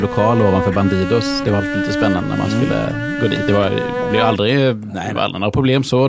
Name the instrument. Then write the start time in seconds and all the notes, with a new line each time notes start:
cello
0.00 B3
0.75 C#4
1.49 D4
2.19 C#4
2.90 D4
3.63 B3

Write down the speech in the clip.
lokal ovanför Bandidos. Det var alltid lite spännande när man skulle gå dit. Det var, det blev aldrig, det var aldrig några problem så.